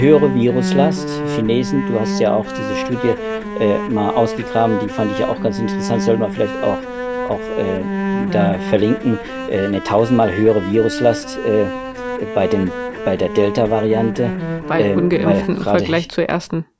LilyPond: \new Staff \with { instrumentName = "cello" } { \time 4/4 \tempo 4 = 123 g4 fis4 d4 g4~ | g4 c'4 b8 a8 gis4 | a4 b4 c'4 g4~ | g4 c'4 b4 a4 |
g4 f8 g8 a8 ais8 c'8 d'8 | e'8 c'8 f'8 e'8 d'4 c'4~ | c'8 b8 a4 b8 a8 gis4 | a8 g8 fis8 e8 d4 g4 | }